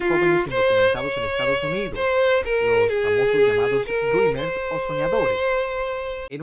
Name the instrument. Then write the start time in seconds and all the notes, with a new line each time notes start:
violin
0.00 F4
0.50 C5
0.95 C#5
1.95 C5
2.44 A#4
2.89 G#4
3.86 A#4
4.36 C5